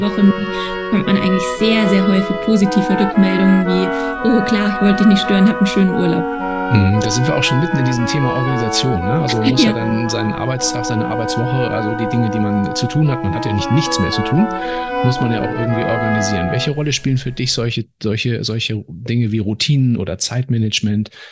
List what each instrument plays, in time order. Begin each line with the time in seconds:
0.00 bassoon F#3, clarinet F#4, oboe A#4, flute C#5
1.02 bassoon B3, oboe B4, flute D#5
1.56 bassoon E3, clarinet G#4, flute E5
2.61 bassoon B3, clarinet D#4, flute F#5
2.88 oboe A4
3.11 bassoon C#4, clarinet E4, oboe G#4, flute E5
3.63 bassoon A#3, clarinet C#4, oboe F#4
4.13 clarinet B3, bassoon B3, flute D#5
4.70 bassoon B2
5.23 bassoon B3
5.85 bassoon A#3, clarinet C#4, flute F#5
6.38 bassoon F#3, oboe A#4
6.92 bassoon B3, clarinet D#4, oboe B4
7.42 bassoon E4, clarinet E4, flute G#5
7.68 bassoon D#4
7.96 bassoon C#4, oboe C#5
8.18 bassoon B3
8.45 bassoon A3, flute F#5
8.99 bassoon B3, clarinet D#4, oboe B4
9.25 bassoon A3
9.51 bassoon G#3, clarinet E4, flute G#5
9.78 bassoon F#3
10.03 bassoon E3
10.55 bassoon B3, clarinet D#4, flute F#5
13.03 bassoon E4, clarinet E4, flute G#5
13.30 bassoon D#4
13.56 bassoon C#4, oboe C#5
13.82 bassoon B3
14.09 bassoon A3, flute F#5
14.36 bassoon F#3, oboe A4
14.60 bassoon B3, oboe B4
14.87 clarinet C#4
15.13 bassoon B2, clarinet D#4
15.41 oboe A4
15.54 flute E5
15.67 bassoon E3, clarinet B3, oboe G#4